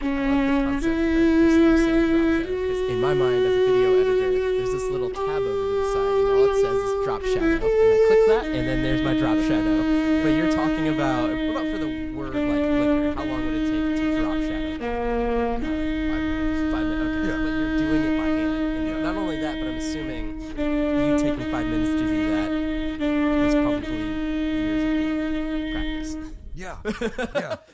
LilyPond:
\new Staff \with { instrumentName = "viola" } { \time 4/4 \tempo 4 = 73 cis'4 e'2 fis'4~ | fis'2~ fis'16 g'4.~ g'16~ | g'8. fis'16 e'16 a'4 dis'4.~ dis'16~ | dis'2. d'4 |
dis'2 ais4 dis'4~ | dis'1~ | dis'4 d'4 dis'2 | d'4 dis'2. | }